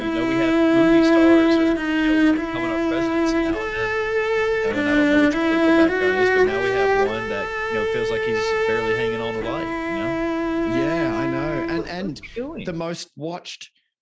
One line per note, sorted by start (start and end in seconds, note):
0.00 1.75 E4
1.75 2.34 D#4
2.36 3.53 E4
3.53 4.71 A4
4.73 5.32 D4
5.32 5.88 E4
5.88 6.47 F#4
6.48 7.06 G4
7.06 9.42 A4
9.44 11.79 E4